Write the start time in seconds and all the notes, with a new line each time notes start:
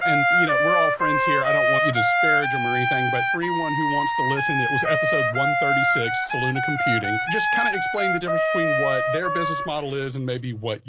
0.00 F5
0.47 D5
0.99 C5
1.44 D#5
1.94 F5
2.42 G5
3.41 A#5
4.36 G#5
4.84 D#5
5.34 F5
6.02 F#5
6.29 G#5
6.54 F#5
6.77 F5
7.02 F#5
7.27 G#5
7.72 F#5
7.97 F5
8.26 D#5
9.22 C#5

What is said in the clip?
And, you know, we're all friends here. I don't want you to disparage them or anything, but for anyone who wants to listen, it was episode 136, Soluna Computing. Just kind of explain the difference between what their business model is and maybe what